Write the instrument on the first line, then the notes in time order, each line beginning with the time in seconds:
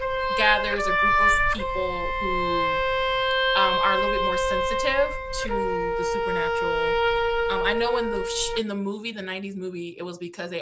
oboe
0.00 C5
0.77 D5
1.58 C5
5.49 A#4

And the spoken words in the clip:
gathers a group of people who um, are a little bit more sensitive to the supernatural. Um, I know in the in the movie, the '90s movie, it was because they